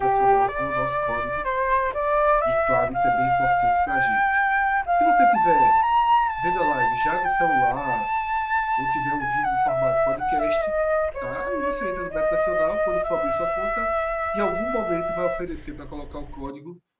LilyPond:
\new Staff \with { instrumentName = "flute" } { \time 4/4 \tempo 4 = 124 g'4 d''2 c''4 | d''4 e''4 f''2 | g''2 f''4 a''4 | ais''4 a''2 g''4 |
a''2. gis''8 fis''8 | e''4 fis''8 e''8 dis''4 cis''4~ | cis''4 dis''2 e''4~ | e''1 | }